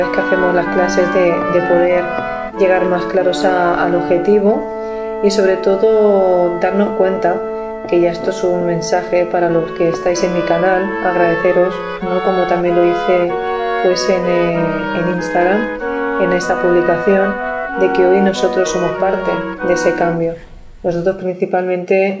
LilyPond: <<
  \new Staff \with { instrumentName = "flute" } { \time 4/4 \tempo 4 = 95 b'4. cis''8 d''8 fis''8 e''4 | cis''4 fis''2 e''4~ | e''1~ | e''2. cis''4 |
d''4 cis''2 fis''4 | f''4 fis''8 f''8 dis''4. cis''8 | b'4 cis''4 dis''4. e''8 | fis''4 dis''4 cis''4 b'4 | }
  \new Staff \with { instrumentName = "oboe" } { \time 4/4 fis'4 g'4 a'4 b'4 | a'1~ | a'1~ | a'1 |
b'4 a'4. b'8 cis''4 | b'4 cis''4. b'8 ais'4 | gis'4 fis'2.~ | fis'4. b'8 ais'4 fis'4 | }
  \new Staff \with { instrumentName = "clarinet" } { \time 4/4 d'2~ d'8 cis'8 b4 | e'4 d'2 cis'4~ | cis'1~ | cis'2. fis'4 |
e'2 gis'4 a'4 | gis'4 fis'4. gis'8 dis'4~ | dis'4 cis'4 b2 | cis'4 b8 fis'4 e'8 dis'4 | }
  \new Staff \with { instrumentName = "bassoon" } { \time 4/4 b8 a8 g4 fis4 gis4 | a4 d2 a4~ | a1~ | a1 |
gis4 a4 f4 fis4 | gis4 ais4 b4 g4 | gis4 ais4 b2 | ais4 b8 dis8 fis4 b,4 | }
>>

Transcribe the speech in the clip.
vez que hacemos las clases de, de poder llegar más claros al objetivo y sobre todo darnos cuenta que ya esto es un mensaje para los que estáis en mi canal, agradeceros, ¿no? Como también lo hice pues en, eh, en Instagram, en esta publicación, de que hoy nosotros somos parte de ese cambio. Nosotros principalmente